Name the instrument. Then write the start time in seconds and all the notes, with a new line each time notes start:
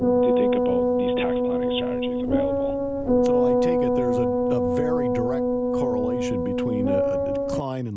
tuba
0.00 B3
2.30 C#4
3.07 B3
6.84 C#4